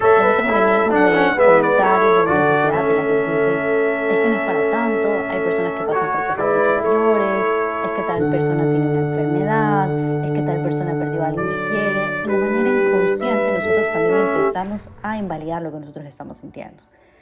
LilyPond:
<<
  \new Staff \with { instrumentName = "trumpet" } { \time 4/4 \tempo 4 = 132 e''2 fis''4 e''8 d''8 | cis''4 d''4 e''2~ | e''1~ | e''4 cis''4 d''4 cis''4~ |
cis''2 fis''2~ | fis''1~ | fis''4 d''2 b'4~ | b'4 e''2. | }
  \new Staff \with { instrumentName = "horn" } { \time 4/4 cis''8 b'8 a'2 b'4 | a'1~ | a'1~ | a'2 b'4 a'4~ |
a'1~ | a'1~ | a'2. g'4~ | g'4 b'4 a'4. g'8 | }
  \new Staff \with { instrumentName = "trombone" } { \time 4/4 a'4 e'4 d'8 cis'8 b4 | e'4 fis'4 cis'2~ | cis'1~ | cis'4 fis'4 e'2~ |
e'2 d'2~ | d'1~ | d'1~ | d'2. cis'4 | }
  \new Staff \with { instrumentName = "tuba" } { \time 4/4 a8 b8 cis'4 d'4 gis4 | a4 d4 a2~ | a1~ | a2 gis4 a4~ |
a2 d2~ | d1~ | d4 fis2 g4~ | g2 a2 | }
>>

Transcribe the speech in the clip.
nosotros venimos de comentarios o de una sociedad en la que nos dicen, es que no es para tanto, hay personas que pasan por cosas mucho mayores, es que tal persona tiene una enfermedad, es que tal persona perdió a alguien que quiere y de manera inconsciente nosotros también empezamos a invalidar lo que nosotros estamos sintiendo.